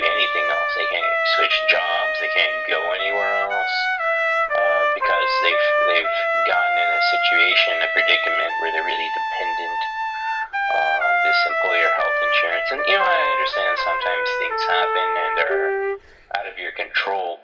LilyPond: \new Staff \with { instrumentName = "trumpet" } { \time 4/4 \tempo 4 = 120 d''2 e''4 dis''4~ | dis''2 e''4 fis''4 | e''4 d''4 c''4 d''4 | e''4 f''2 e''4~ |
e''4 a''2.~ | a''4 g''4 f''4 e''4 | d''4 e''8 d''8 c''4 d''8 c''8 | b'4 a'2 g'4 | }